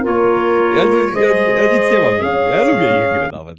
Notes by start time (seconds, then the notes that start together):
0.00 A#3 F4 A#4
0.06 C#5
1.12 G#3 G#4 C5 D#5
2.21 C#4 C#5 F5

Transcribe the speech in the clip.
Ja, ja, ja nic nie mam do nich. Ja lubię ich gry nawet.